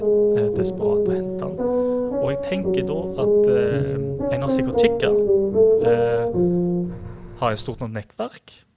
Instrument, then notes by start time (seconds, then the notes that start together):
tuba
0.00 G#3
0.56 F#3
0.79 G#3
1.04 F#3
1.58 B3
2.10 C#4
2.64 F#3
3.18 G#3
3.70 C#3
4.19 C#4
4.46 C4
4.74 A#3
5.00 G#3
5.25 G3
5.53 A3
5.80 A#3
6.33 F3